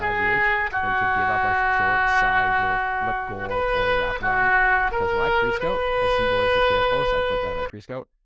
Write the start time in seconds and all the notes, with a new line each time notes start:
0.00 G#4
0.71 F#4
3.49 B4
4.21 F#4
4.91 A#4
5.59 B4